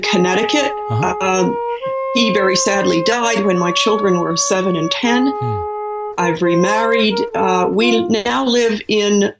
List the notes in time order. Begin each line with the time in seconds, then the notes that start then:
0.00 G#4
1.33 A#4
1.79 C5
3.18 C#5
5.00 G#4
6.16 A#4
6.40 C5
7.07 A#4
7.30 A4
7.75 F4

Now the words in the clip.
Connecticut. Uh-huh. Um, he very sadly died when my children were seven and ten. Hmm. I've remarried. Uh, we now live in